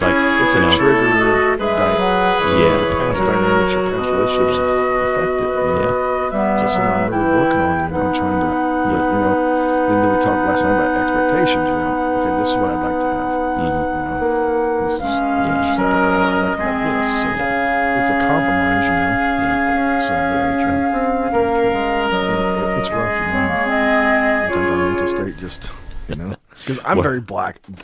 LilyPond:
<<
  \new Staff \with { instrumentName = "flute" } { \time 4/4 \tempo 4 = 76 cis''4. dis''8 e''8 fis''8 cis''4~ | cis''4 dis''2. | e''4 g''4 fis''2~ | fis''1~ |
fis''2. f''4 | dis''2 f''2~ | f''1 | dis''4. cis''8 dis''4 cis''4 | }
  \new Staff \with { instrumentName = "oboe" } { \time 4/4 gis'4 a'4 b'2 | ais'4 b'2.~ | b'1~ | b'1~ |
b'1 | ais'4 gis'2.~ | gis'2. ais'4~ | ais'4 gis'2. | }
  \new Staff \with { instrumentName = "clarinet" } { \time 4/4 e'4. fis'8 gis'2 | fis'1 | b4 e'4 dis'2~ | dis'1~ |
dis'2. cis'4~ | cis'4 c'4 cis'2~ | cis'1~ | cis'4. c'16 ais16 c'4 f'4 | }
  \new Staff \with { instrumentName = "bassoon" } { \time 4/4 cis'8 b8 a4 gis8 fis8 e4 | fis4 b,2 b4 | g8 fis8 e4 b2~ | b1~ |
b2 ais4 gis4 | fis4 gis4 cis2~ | cis4 cis'4. c'8 ais8 gis8 | fis4 gis2 cis4 | }
>>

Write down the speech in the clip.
like It's that know, trigger. Di- you know, your past yeah. dynamics, your past relationships Yeah. affect it. You know. Yeah. So Yeah. it's something I'm really working on, you know, and trying to. Yeah. But you know, then then we talked last night about expectations. You know, okay, this is what I'd like to have. You know, this is. Mm-hmm. Yeah. She's like, okay, I'd like to have this. So Yeah. it's a compromise, you know. yeah So, but very true very true It, it's rough, you know. And sometimes our mental state just, you know, because I'm Well- very black,